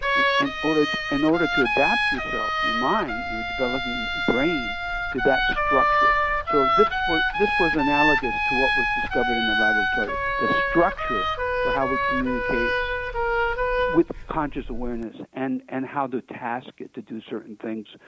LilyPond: \new Staff \with { instrumentName = "oboe" } { \time 4/4 \tempo 4 = 137 cis''4 dis''2 f''8. gis''16~ | gis''4 dis''2 f''4~ | f''2.~ f''8. fis''16~ | fis''8. d''2 e''4 fis''16~ |
fis''8. gis''4 a''4 gis''4~ gis''16~ | gis''8. fis''2~ fis''16 cis''4~ | cis''4 dis''4 b'4 cis''4 | b'2 ais'4 b'4 | }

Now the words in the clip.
in, in, order to, in order to adapt yourself, your mind, your developing brain to that structure. So this was, this was analogous to what was discovered in the laboratory, the structure for how we communicate with conscious awareness and, and how to task it to do certain things,